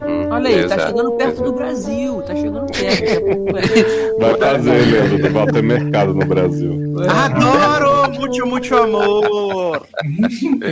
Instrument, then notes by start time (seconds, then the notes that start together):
tuba
0.01 D4
0.50 C#4
0.90 A#3
1.37 B3
1.84 C#4
2.29 D4
2.51 C#4
2.75 B3
2.99 A3
3.20 G3
3.67 A3
4.59 D3
7.32 D4
7.81 C#4
8.26 B3
8.69 A3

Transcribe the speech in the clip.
Uhum, Olha aí, tá exato, chegando perto exato. do Brasil, tá chegando perto. É. Vai fazer, Leandro. Vai ter mercado no Brasil. Adoro! Muito, muito amor!